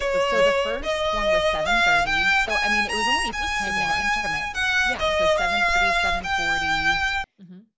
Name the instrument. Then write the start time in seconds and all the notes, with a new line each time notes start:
violin
0.00 C#5
0.83 D#5
1.65 F5
2.06 G5
2.49 G#5
2.88 A#5
3.32 G#5
4.53 F#5
4.99 D#5
5.37 F5
6.23 G5